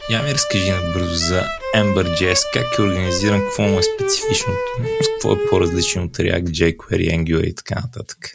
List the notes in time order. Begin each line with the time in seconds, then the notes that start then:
0.00 D5
1.19 E5
1.60 C5
2.02 D5
2.23 C#5
2.41 D5
3.03 C5
3.19 B4
3.63 A4
3.98 G4
4.20 A4
4.40 B4
4.82 A4
5.22 G#4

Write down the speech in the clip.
Я ми разкажи набързо за Ember.js, как е организиран, какво му е специфичното, с какво е по-различно от React, jQuery, Angular и така нататък.